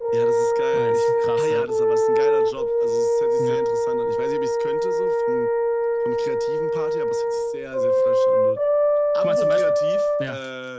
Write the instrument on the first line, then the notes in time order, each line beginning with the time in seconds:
horn
0.00 A#4
1.68 A4
2.56 A#4
7.72 C5
8.56 D5